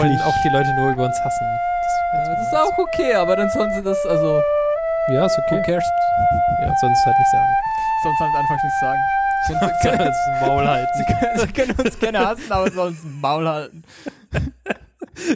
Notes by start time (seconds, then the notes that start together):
0.00 G5
0.96 F5
2.85 E5
3.84 D5
4.75 E5
5.73 F5
6.66 G5
7.61 A5
8.56 G5
9.52 F5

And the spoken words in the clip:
wollen auch die Leute nur über uns hassen. Das, Ja, das ist auch okay, aber dann sollen sie das, also, Ja, ist who okay. cares? Ja, sonst halt nicht sagen. Sie halt einfach nicht sagen. Können sie, können, das Maul halten. sie, können, sie können uns gerne hassen, aber ein Maul halten.